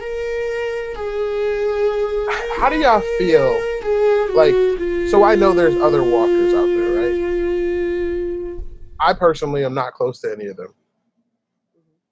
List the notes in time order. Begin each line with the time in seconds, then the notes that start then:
0.00 A#4
0.95 G#4
2.38 A#4
2.62 B4
2.88 A#4
3.82 G#4
4.28 F#4
4.77 F4